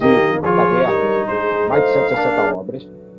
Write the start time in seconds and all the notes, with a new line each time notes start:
0.00 D#3 A#3 G4 D#5
0.42 F3 F4 G#4 C#5
0.85 G3 D#4 A#4
1.27 G#3 G#4 C5
1.71 A3 C5 F5
2.11 A#3 D4 A#4
2.35 G#4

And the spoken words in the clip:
livros, cadernos, mais de 160 obras.